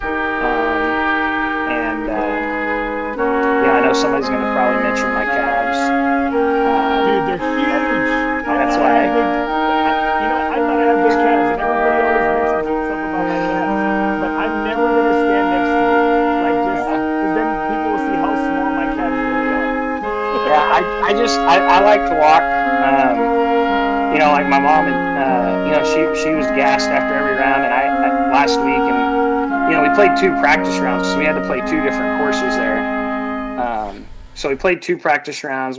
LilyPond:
<<
  \new Staff \with { instrumentName = "flute" } { \time 4/4 \tempo 4 = 57 ais'2 b'4 cis''4 | dis''4 f''4 g''4 gis''4~ | gis''4 g''4 f''4 dis''4 | g''2 f''2 |
g''2 gis''2 | f''2. gis''4 | dis''2 f''4 fis''4 | f''4 dis''2. | }
  \new Staff \with { instrumentName = "oboe" } { \time 4/4 g'2 gis'4 fis'4 | gis'2 ais'4 gis'4 | ais'2~ ais'8 gis'8 g'4 | ais'1~ |
ais'2 gis'4 c''4 | cis''4 gis'4 ais'4 gis'4 | ais'4 gis'2 ais'4 | f'4 ais'4 gis'2 | }
  \new Staff \with { instrumentName = "clarinet" } { \time 4/4 dis'2. cis'4 | gis4 cis'2 dis'4 | ais4 dis'4 d'4 ais4 | dis'2 d'2 |
dis'2. gis'4~ | gis'4 cis'2.~ | cis'4 c'4 cis'2~ | cis'2 c'2 | }
  \new Staff \with { instrumentName = "bassoon" } { \time 4/4 dis2 gis4 ais4 | c'4 cis'4 ais4 c'4 | d'4 dis'4 ais4 dis4~ | dis8 f8 g8 gis8 ais2 |
dis'4 cis'4 c'4 gis4 | cis'4. c'8 ais8 gis8 fis8 f8 | fis8 dis8 gis4 cis'8 c'8 ais4 | gis4 fis4 gis2 | }
>>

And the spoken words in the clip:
Um, and uh, yeah, I know somebody's going to probably mention my calves. Um, Dude, they're huge. I thought I had big. I, you know, I thought I had big calves, and everybody always mentions stuff about my calves. But I'm never going to stand next to you, like just because yeah. then people will see how small my calves really are. yeah, I, I just I, I like to walk. Um, you know, like my mom and uh, you know she she was gassed after every round, and I, I last week, and you know we played two practice rounds, so we had to play two different courses there. Um, so we played two practice rounds.